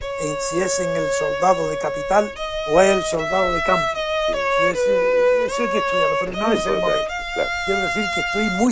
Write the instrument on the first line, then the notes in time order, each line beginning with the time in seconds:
violin
0.01 C#5
2.35 D#5
3.18 E5
3.94 D#5
4.33 C#5
4.73 B4
5.48 C#5
6.33 D#5
7.08 F5